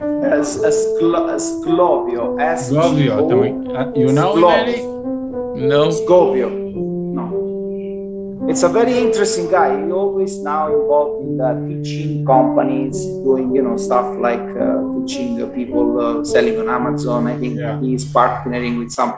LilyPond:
\new Staff \with { instrumentName = "tuba" } { \time 4/4 \tempo 4 = 107 d'4 a4 e'4 f'4 | b4 c'4. b8 a4 | b4 c'8 b8 a4 g4 | f4 g2 c'4 |
a4 g2 a4 | d2 d'4 fis4 | g2 c'4 cis'4 | d'4 a4 d2 | }